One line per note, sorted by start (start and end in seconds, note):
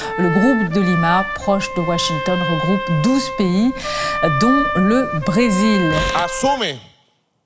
0.00 0.70 A4
0.70 1.40 D5
1.40 3.83 C5
3.83 5.20 D5
5.20 6.60 C5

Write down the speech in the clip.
Le groupe de Lima, proche de Washington, regroupe 12 pays, dont le Brésil. Assume